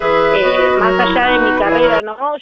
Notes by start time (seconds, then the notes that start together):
0.00 E3 G#4 B4 E5
0.40 B3 F#4 D#5
0.79 F#3 A#4 C#5
1.02 E4
1.20 B2 D#4 F#4 B4
1.63 E3 E4 G#4
1.81 A#4 C#5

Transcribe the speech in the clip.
eh, más allá de mi carrera, ¿no?